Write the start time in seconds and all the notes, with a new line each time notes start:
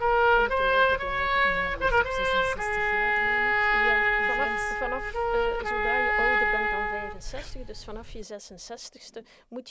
0.00 A#4
0.49 C5
0.98 C#5
1.80 C5
1.91 A#4
2.04 C5
2.57 G#4
5.14 A#4
5.64 G#4